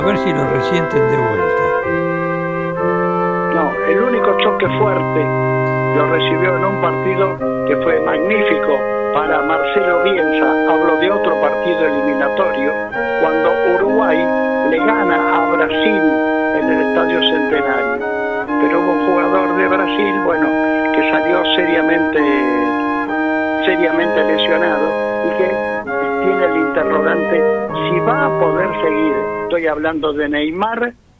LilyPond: <<
  \new Staff \with { instrumentName = "trumpet" } { \time 4/4 \tempo 4 = 65 c''2. d''4~ | d''4 c''2. | dis''2 f''4 g''4 | gis''2 g''4 gis''4 |
f''4 g''4 gis''4 f''8 fis''8 | gis''2 g''2 | gis''4 g''4 gis''2 | f''4 dis''4 cis''4 c''4 | }
  \new Staff \with { instrumentName = "horn" } { \time 4/4 g'4 a'8 b'8 c''2 | b'4 g'2. | c''2 cis''8 c''8 ais'4 | c''2 cis''4 c''4 |
ais'2 gis'2 | ais'1~ | ais'2 c''2 | gis'4 ais'4 gis'8 g'8 gis'4 | }
  \new Staff \with { instrumentName = "trombone" } { \time 4/4 e'4. f'8 g'4 a'4 | g'8 f'8 dis'2. | g'4 gis'2 dis'4~ | dis'2 ais'4 dis'4 |
f'4 dis'2 cis'8 dis'8 | f'2 dis'2 | f'4 dis'2. | cis'4. ais8 dis'2 | }
  \new Staff \with { instrumentName = "tuba" } { \time 4/4 c'8 b8 a4 e4 f4 | g4 c2. | c'8 ais8 gis4 cis'4 dis'4 | gis2 ais4 c'4 |
d'4 dis'4 c'4 cis'4 | d'2 dis'2 | d'4 dis'4 gis2 | cis'4 g4 dis4 gis4 | }
>>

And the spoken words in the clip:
ver si lo resienten de vuelta. No, el único choque fuerte lo recibió en un partido que fue magnífico para Marcelo Bielsa. Hablo de otro partido eliminatorio, cuando Uruguay le gana a Brasil en el Estadio Centenario. Pero hubo un jugador de Brasil, bueno, que salió seriamente, seriamente lesionado y que tiene el interrogante si va a poder seguir. Estoy hablando de Neymar